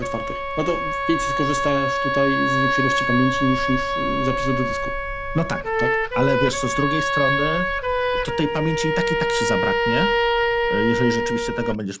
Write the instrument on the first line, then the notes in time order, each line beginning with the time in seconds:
oboe
0.00 C#5
5.64 A4
6.11 B4
6.51 C#5
7.82 B4
8.26 A#4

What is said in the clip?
otwartych, no to więcej skorzystasz tutaj z większej ilości pamięci niż, niż y, zapisu do dysku. No tak, tak, ale wiesz co, z drugiej strony to tej pamięci i tak i tak się zabraknie, jeżeli rzeczywiście tego będziesz